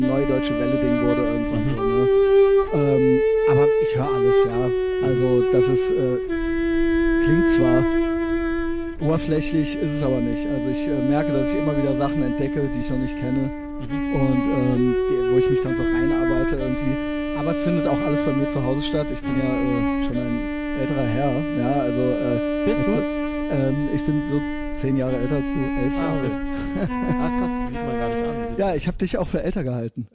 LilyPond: \new Staff \with { instrumentName = "viola" } { \time 4/4 \tempo 4 = 67 d'2 g'4 a'4~ | a'8 g'8 fis'2 e'4~ | e'2 d'2~ | d'2.~ d'8 cis'8~ |
cis'8 fis'4 e'4 d'4.~ | d'4. cis'4 d'4.~ | d'1 | cis'2 b4 ais4 | }